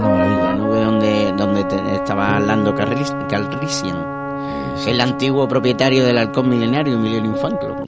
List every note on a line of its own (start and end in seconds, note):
0.00 0.57 C4
0.00 0.56 D#4
0.00 7.84 G#4
0.00 0.59 D#5
0.57 7.84 C#4
0.57 2.26 C#4
0.57 7.84 F5
2.28 7.30 C#3
7.30 7.84 C#4